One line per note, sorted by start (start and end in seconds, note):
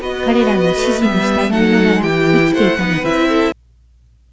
0.00 0.75 B3
0.00 1.01 F#4
0.00 1.50 B4
0.00 1.01 D#5
0.75 1.01 A3
1.01 1.50 G3
1.01 1.52 B3
1.01 1.51 E5
1.50 2.01 F#3
1.50 2.02 D#4
1.50 2.00 A4
1.50 2.02 F#5
2.02 2.52 E3
2.02 2.79 E4
2.02 2.52 G4
2.02 2.52 G5
2.52 2.78 A3
2.52 2.77 C5
2.52 3.04 F#5
2.77 3.02 B3
2.77 3.03 D#4
2.77 3.27 B4
3.02 3.52 C4
3.02 3.52 E4
3.02 3.52 E5
3.28 3.52 A4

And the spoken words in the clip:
彼らの指示に従いながら生きていたのです。